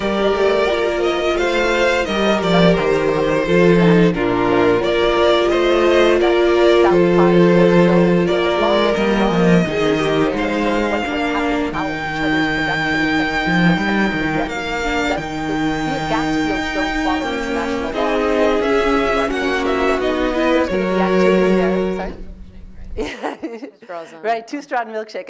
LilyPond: <<
  \new Staff \with { instrumentName = "violin" } { \time 4/4 \tempo 4 = 87 d''4. dis''8 f''4 dis''8 d''8 | c''2 ais'4 d''4 | dis''4 d''4 c''2 | d''4 dis''2 f''4~ |
f''4 g''2.~ | g''4 f''4 g''2~ | g''2 dis''4 e''4 | fis''8 e''8 dis''4 cis''2 | }
  \new Staff \with { instrumentName = "violin" } { \time 4/4 ais'2 c''4 ais'4~ | ais'4 a'4 f'4 ais'4 | c''4 ais'4 a'2 | ais'2 gis'8 g'8 c''4 |
ais'1~ | ais'1~ | ais'2 gis'2 | fis'4. b'8 ais'2 | }
  \new Staff \with { instrumentName = "viola" } { \time 4/4 g'4 f'2 g'4~ | g'4 f'8 dis'8 d'4 f'4~ | f'1~ | f'4 ais4 dis'2 |
d'4 dis'2.~ | dis'4. d'8 dis'2~ | dis'4 ais4 dis'4 cis'4~ | cis'4 dis'8 e'8 fis'2 | }
  \new Staff \with { instrumentName = "cello" } { \time 4/4 g8 a8 ais4 a4 g8 f8 | dis4 f4 ais,4 ais4 | a4 ais4 f2 | ais8 gis8 g8 f8 dis4 gis4 |
ais4 dis2~ dis8 f8 | g8 dis8 ais4 dis2 | dis'4 cis'4 c'4 cis'4 | ais4 b4 fis2 | }
>>